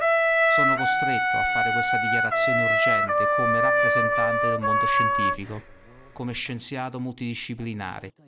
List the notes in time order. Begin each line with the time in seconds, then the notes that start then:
0.00 E5
0.77 F#5
2.30 E5
3.07 D5
4.61 C#5